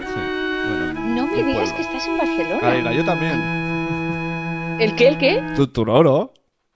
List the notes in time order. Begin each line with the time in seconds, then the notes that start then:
0.00 D#4 F#4 B4 F#5
0.91 E4 G#5
2.81 E3
5.19 D#4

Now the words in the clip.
Sí, bueno. mm, No me digas pueblo. que estás en Barcelona. Alegra, yo también. ¿El qué? ¿El qué? Tú, tú no, ¿no?